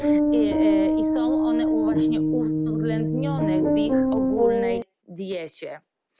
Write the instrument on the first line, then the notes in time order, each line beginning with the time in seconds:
tuba
0.00 D4
0.50 D#4
1.92 D#3
3.38 D#4
3.63 D4
3.88 C4
4.36 A#3